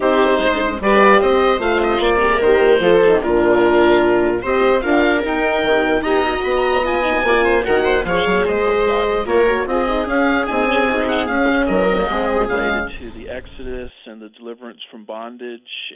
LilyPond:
<<
  \new Staff \with { instrumentName = "oboe" } { \time 4/4 \tempo 4 = 149 c''2 d''4 dis''4 | f''8 dis''8 d''4 c''2 | ais'2. dis''4 | f''4 g''2 ais''4 |
b''16 ais''8. gis''2 fis''4 | f''4 dis''2 cis''4 | dis''4 f''4 gis''4. fis''8 | f''4 dis''2 f''4 | }
  \new Staff \with { instrumentName = "viola" } { \time 4/4 g'4 c''4 b'4 c''4~ | c''4. ais'4. a'4 | f'2. c''4 | ais'2. dis''4~ |
dis''2 d''8 c''8 ais'8 c''8 | cis''4 c''2 ais'4 | gis'1~ | gis'4 ais'4 gis'2 | }
  \new Staff \with { instrumentName = "horn" } { \time 4/4 dis'2 g'2 | f'4. g'16 gis'16 g'4 f'8 dis'8 | d'2. g'4 | f'4 dis'2 g'8 fis'8~ |
fis'4 f'8 dis'8 f'4 fis'4 | gis'2. f'8 fis'8 | f'8 dis'8 cis'4 dis'8 cis'8 dis'4 | cis'4. c'16 ais16 c'4 gis4 | }
  \new Staff \with { instrumentName = "bassoon" } { \time 4/4 c'4 gis4 g4 c'4 | a4 ais4 dis4 f4 | ais,2. c'4 | d'4 dis'4 dis4 dis'4 |
b2 ais4 dis4 | f8 fis8 gis2 ais4 | c'4 cis'4 c'2 | cis'4 fis4 gis4 cis4 | }
>>